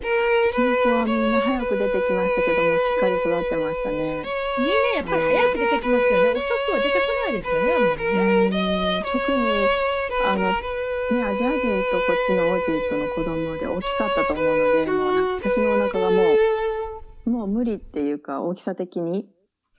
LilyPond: \new Staff \with { instrumentName = "violin" } { \time 4/4 \tempo 4 = 113 ais'4 b'4 cis''4 b'4~ | b'1 | cis''4. b'4 ais'8 b'4 | cis''2 b'4 ais'4 |
dis''4 cis''2 b'8 ais'8 | b'1~ | b'2 cis''4 b'4 | fis'4 b'4 a'2 | }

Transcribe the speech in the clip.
うちの子はみんな早く出てきましたけども、しっかり育ってましたね。みんなやっぱり早く出てきますよね。遅くは出てこないですよね、あんまりうね。ーん特に、あの、ね、アジア人とこっちのオジーとの子供で大きかったと思うので、もうなんか私のお腹がもう、もう無理っていうか、大きさ的に。